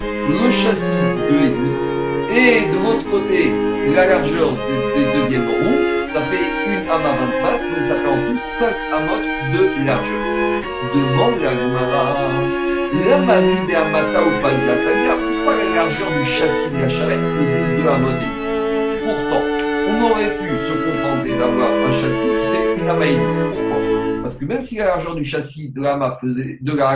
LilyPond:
<<
  \new Staff \with { instrumentName = "violin" } { \time 4/4 \tempo 4 = 79 c''4 cis''8 dis''8 ais'2 | gis'2 dis''4 f''4 | g''4 gis''2 g''4~ | g''4 gis''4 ais''4 gis''4~ |
gis''4 ais''4 gis''8 fis''8 gis''4 | fis''2 e''2~ | e''4 fis''2 e''4 | d''4 cis''4 b'4 a'4 | }
  \new Staff \with { instrumentName = "violin" } { \time 4/4 gis'2. g'4 | dis'2 c''4 gis'4 | ais'4 c''4 ais'2~ | ais'4 b'4 cis''4 dis''4 |
cis''2 c''4 gis'4 | cis''4 b'8 a'8 gis'2 | a'1 | b'4 a'4 gis'4 e'4 | }
  \new Staff \with { instrumentName = "viola" } { \time 4/4 dis'4 f'2 dis'8 cis'8 | c'2 gis'4 f'4 | dis'2 f'4 dis'4~ | dis'4. f'8 fis'2 |
f'4 fis'4 dis'4 e'4~ | e'4 dis'4 b2 | cis'4 d'2 e'4~ | e'2~ e'8 d'8 cis'4 | }
  \new Staff \with { instrumentName = "cello" } { \time 4/4 gis8 g8 f8 dis8 cis4 dis4 | gis,2 gis4 cis'4~ | cis'4 c'4 d'4 dis'4~ | dis'4 gis4 ais4 b4 |
cis'4 fis4 gis4 cis'8 b8 | a4 b4 e2 | a4 d'2 cis'4 | gis4 a4 e4 a,4 | }
>>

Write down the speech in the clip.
le châssis 2,5, et de l'autre côté, la largeur des, deuxièmes roues, ça fait une AMA 25, donc ça fait en tout 5 amotes de largeur. Demande la Gemara, la Marie ou pourquoi la largeur du châssis de la charrette faisait 2 amotes et demi? Pourtant, on aurait pu se contenter d'avoir un châssis qui fait une ama et demi. Pourquoi? Parce que même si la largeur du châssis de la, faisait,